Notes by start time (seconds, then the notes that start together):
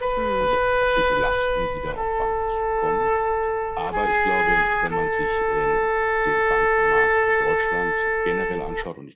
0.00 B4
1.95 A4
3.91 G#4
4.90 A4